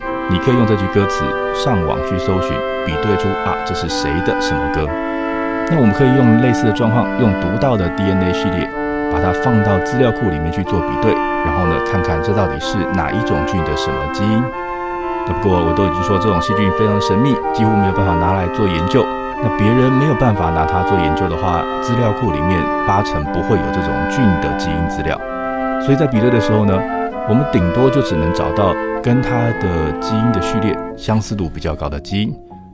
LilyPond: <<
  \new Staff \with { instrumentName = "flute" } { \time 4/4 \tempo 4 = 62 c''4 d''4 e''4 fis''4 | g''4 e''4 fis''4 e''4~ | e''4 fis''2 a''4 | g''2. a''4~ |
a''4 ais''4 g''8 ais''8 a''4~ | a''4 g''4 a''2 | g''2 e''4 d''8 e''16 f''16 | e''8 d''8 c''4 b'8 a'4. | }
  \new Staff \with { instrumentName = "oboe" } { \time 4/4 g'2 c''2 | b'4 a'2 b'4 | a'2. d''4~ | d''4 c''2. |
d''2 ais'4 dis''4 | d''4 ais'4 dis''4 d''4 | b'2 g'4 gis'8 a'8 | b'4. a'8 gis'4 e'4 | }
  \new Staff \with { instrumentName = "clarinet" } { \time 4/4 e'4 g'2 a'4 | d'4 e'4 d'2 | cis'4 d'2 f'4~ | f'4 e'8 f'8 g'8 e'8 f'4~ |
f'4 g'2. | fis'4 g'2 fis'4 | d'2 c'4 d'8 c'8 | b8 e'4. d'8 c'4. | }
  \new Staff \with { instrumentName = "bassoon" } { \time 4/4 c'4 b4 c'4 a4 | b4 cis'4 d'4 g4 | a4 d2 d'4 | ais4 c'8 d'8 e'8 c'8 f'8 e'8 |
d'8 c'8 ais4 dis'8 d'8 c'4 | d'8 dis'4 d'8 c'4 d'4 | g2 c'4 b8 a8 | gis4 a4 e4 a,4 | }
>>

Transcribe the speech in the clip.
你可以用这句歌词上网去搜寻，比对出啊，这是谁的什么歌？那我们可以用类似的状况，用读到的 DNA 序列，把它放到资料库里面去做比对，然后呢，看看这到底是哪一种菌的什么基因。那不过我都已经说，这种细菌非常神秘，几乎没有办法拿来做研究。那别人没有办法拿它做研究的话，资料库里面八成不会有这种菌的基因资料。所以在比对的时候呢，我们顶多就只能找到。跟它的基因的序列相似度比较高的基因，